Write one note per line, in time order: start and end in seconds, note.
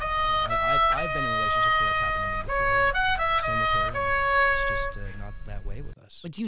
0.00 0.48 D#5
0.48 0.96 E5
0.96 2.43 D#5
2.48 2.93 C#5
2.93 3.18 F#5
3.18 3.42 E5
3.42 3.91 D#5
3.93 4.92 C#5